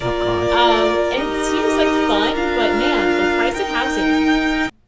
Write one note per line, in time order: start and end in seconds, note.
0.00 1.17 A#3
0.00 1.15 F4
0.00 4.68 A#4
0.00 1.16 D5
1.15 2.33 D#4
1.15 2.33 G4
1.15 2.34 D#5
2.33 3.51 D4
2.33 3.56 F4
2.33 3.53 F5
3.53 4.70 D#4
3.53 4.70 G5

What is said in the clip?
Oh God. Um, and it seems like fun, but man, the price of housing.